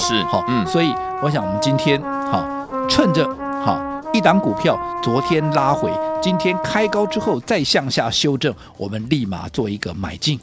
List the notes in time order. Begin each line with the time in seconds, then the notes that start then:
0.00 F4
0.64 F#4
1.35 D#4
2.00 C#4
2.70 C4
3.36 C#4
4.03 D#4
4.69 F4
5.37 D#4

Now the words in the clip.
是好，嗯，所以我想我们今天好趁着好。一档股票昨天拉回，今天开高之后再向下修正，我们立马做一个买进。